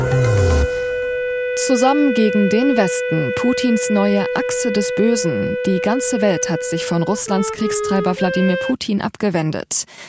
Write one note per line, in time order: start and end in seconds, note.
0.00 7.26 B4
7.26 7.55 A4
7.57 8.15 G#4
8.16 8.74 C5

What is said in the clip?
Zusammen gegen den Westen, Putins neue Achse des Bösen. Die ganze Welt hat sich von Russlands Kriegstreiber Wladimir Putin abgewendet.